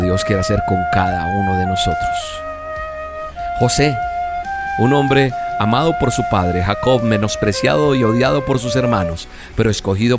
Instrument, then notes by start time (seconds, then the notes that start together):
flute
0.00 D#5
0.56 F5
1.10 G5
1.65 F5
2.20 D#5
3.35 F5
4.43 G5
5.29 F5
6.66 D#5
6.94 D5
7.23 D#5
7.52 C5
8.62 D5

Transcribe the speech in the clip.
Dios quiere hacer con cada uno de nosotros. José, un hombre amado por su padre, Jacob, menospreciado y odiado por sus hermanos, pero escogido